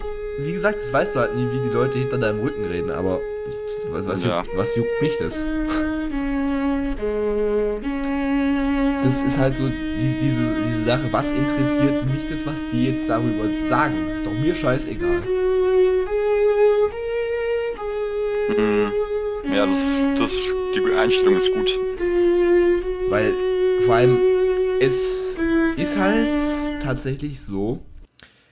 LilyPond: \new Staff \with { instrumentName = "viola" } { \time 4/4 \tempo 4 = 71 gis'1~ | gis'4~ gis'16 ais'4 dis'4 cis'8.~ | cis'16 gis4 cis'2 dis'8.~ | dis'4~ dis'16 d'4 dis'4.~ dis'16~ |
dis'4.~ dis'16 f'16 fis'4 gis'4 | ais'4 gis'2 cis'4 | fis'2 f'4 fis'4~ | fis'2 e'8 d'4. | }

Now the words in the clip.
Wie gesagt, das weißt du halt nie, wie die Leute hinter deinem Rücken reden, aber was, was, Ja. juckt, was juckt mich das? Das ist halt so die, diese, diese Sache, was interessiert mich das, was die jetzt darüber sagen? Das ist doch mir scheißegal. Hm. Ja, das, das, die Einstellung ist gut. Weil vor allem, es ist halt tatsächlich so,